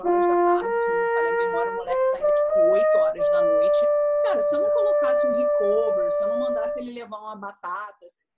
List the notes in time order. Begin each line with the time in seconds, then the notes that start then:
0.03 F4
0.60 A#4
1.86 C5
2.20 D5
2.49 D#5
3.17 D5